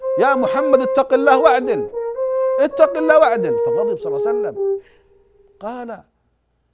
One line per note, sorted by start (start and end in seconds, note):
0.00 1.06 C5
1.09 1.61 A#4
1.61 1.87 G#4
1.92 2.15 A#4
2.15 2.68 C5
2.70 2.95 C#5
2.95 3.21 B4
3.21 3.99 A#4
3.99 4.52 G#4
4.54 4.81 G4